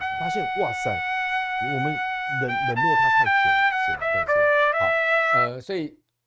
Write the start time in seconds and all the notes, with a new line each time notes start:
0.00 F#5
2.48 G5
2.75 A5
3.25 G5
3.71 F#5
4.00 E5
4.27 D5
4.73 E5